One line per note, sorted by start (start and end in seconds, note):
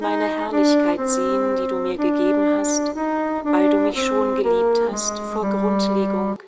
0.00 0.49 D#4
0.51 0.97 D4
0.97 1.95 C4
1.97 2.95 D4
2.95 3.43 D#4
3.43 3.93 D4
3.94 4.43 C4
4.43 4.90 A#3
4.90 5.39 G#3
5.41 6.36 G3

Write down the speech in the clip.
meine Herrlichkeit sehen, die du mir gegeben hast, weil du mich schon geliebt hast vor Grundlegung